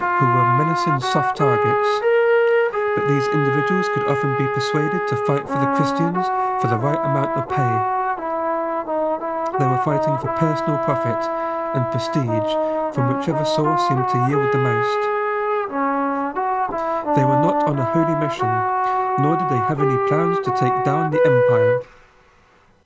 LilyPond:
\new Staff \with { instrumentName = "trombone" } { \time 4/4 \tempo 4 = 88 f'4. fis'8 gis'4 ais'4 | gis'1 | cis'4 fis'4 e'4 fis'4 | e'4 dis'8 e'8 fis'8 dis'8 e'4~ |
e'2 dis'4 cis'8 dis'8 | f'8 fis'8 gis'2 cis'4 | fis'8 e'8 d'4 e'4 fis'4~ | fis'4 g'4 fis'4 b'4 | }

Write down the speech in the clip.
who were menacing soft targets, but these individuals could often be persuaded to fight for the Christians for the right amount of pay. They were fighting for personal profit and prestige from whichever source seemed to yield the most. They were not on a holy mission, nor did they have any plans to take down the empire.